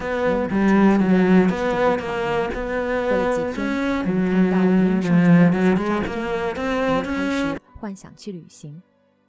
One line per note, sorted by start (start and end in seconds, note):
0.00 0.49 B3
0.50 0.99 G3
0.99 1.49 F#3
1.49 1.99 B3
1.99 2.49 A#3
2.53 3.54 B3
3.55 4.05 C#4
4.05 5.03 F#3
5.03 5.52 F3
5.52 5.77 F#3
5.77 6.02 G#3
6.06 6.55 A#3
6.55 7.05 C4
7.05 7.55 C#4